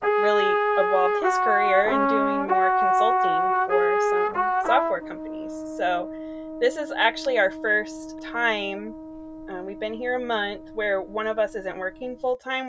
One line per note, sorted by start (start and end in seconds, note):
0.02 1.23 G#4
1.23 1.84 F#4
1.88 2.48 C#4
2.48 3.69 F#4
3.69 4.31 G#4
4.34 4.65 F#4
4.65 4.94 E4
4.94 12.35 D#4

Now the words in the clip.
really evolved his career in doing more consulting for some software companies. So this is actually our first time. Um, we've been here a month where one of us isn't working full time.